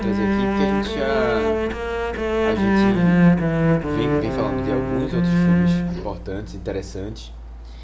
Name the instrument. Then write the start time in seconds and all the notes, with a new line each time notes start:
cello
0.00 G3
0.86 A3
1.71 A#3
2.16 A3
2.56 G3
2.95 F3
3.40 E3
3.83 D3
4.24 C3
5.11 F3